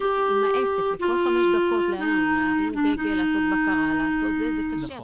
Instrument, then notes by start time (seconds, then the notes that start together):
clarinet
0.00 G4
0.99 F4
1.98 D#4
2.73 D4
2.96 D#4